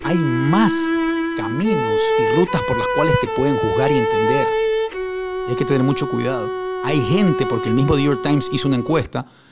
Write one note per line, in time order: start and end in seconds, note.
0.02 1.63 E4
1.63 2.45 A4
2.47 3.25 B4
3.25 4.89 A4
4.93 9.04 F#4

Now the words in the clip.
Hay más caminos y rutas por las cuales te pueden juzgar y entender hay que tener mucho cuidado. Hay gente, porque el mismo New York Times hizo una encuesta,